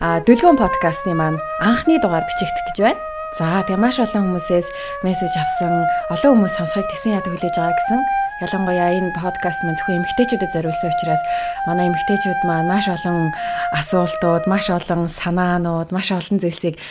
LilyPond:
\new Staff \with { instrumentName = "flute" } { \time 4/4 \tempo 4 = 130 gis'8 ais'8 c''4 cis''4 dis''4 | f''2 dis''2~ | dis''2 cis''4 fis''4 | f''4 dis''2 cis''4 |
f''4 g''4 gis''2 | g''2. f''4~ | f''4 g''2. | gis''4 f''4 dis''2 | }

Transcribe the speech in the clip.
А дүлгөөн подкастны маань анхны дугаар бичигдэх гэж байна. За тэгээ маш олон хүмүүсээс мессеж авсан, олон хүмүүс сонсохыг тэгсэн яа хүлээж байгаа гэсэн Ялангуяа энэ подкаст маань зөвхөн эмэгтэйчүүдэд зориулсан учраас манай эмэгтэйчүүд маань маш олон асуултууд, маш олон санаанууд, маш олон зүйлсийг